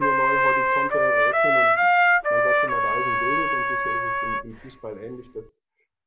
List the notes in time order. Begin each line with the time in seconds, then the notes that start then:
0.00 C5
0.90 D5
1.32 E5
1.76 F5
2.24 D5
2.68 C#5